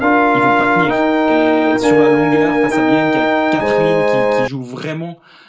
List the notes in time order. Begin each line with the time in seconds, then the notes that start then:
0.00 D4 F4 A#4 F5
0.88 D#4 G5
1.81 A#3 D4 G#5
2.69 D#4 G5
3.59 G#3 C5 G#5